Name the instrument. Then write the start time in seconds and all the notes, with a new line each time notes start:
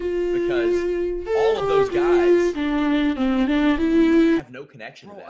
viola
0.00 F4
1.26 A4
1.57 G4
1.91 F4
2.54 D4
3.16 C4
3.47 D4
3.78 E4